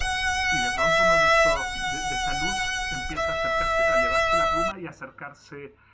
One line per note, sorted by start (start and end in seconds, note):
0.00 0.77 F#5
0.77 1.56 E5
1.56 3.14 F#5
3.16 4.72 E5